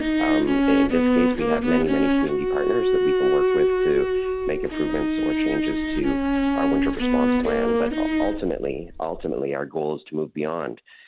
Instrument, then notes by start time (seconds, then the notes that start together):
viola
0.00 D#4
0.46 C#4
0.90 B3
1.39 A#3
1.62 B3
1.87 C#4
2.27 F#4
4.71 D#4
6.03 C#4
7.00 B3
7.45 A#3
7.91 D#4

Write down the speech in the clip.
Um, in this case, we have many many community partners that we can work with to make improvements or changes to our winter response plan. But ultimately, ultimately, our goal is to move beyond